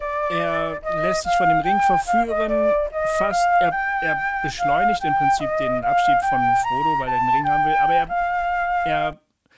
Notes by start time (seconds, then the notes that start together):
0.00 D5
0.82 D#5
1.24 F5
1.63 G5
2.06 F5
2.28 D#5
2.48 D5
2.91 D#5
3.30 F5
3.71 G5
4.58 F5
5.00 G5
5.39 D#5
5.81 F5
6.21 G5
6.63 A#5
7.06 A5
7.43 G5
8.08 F5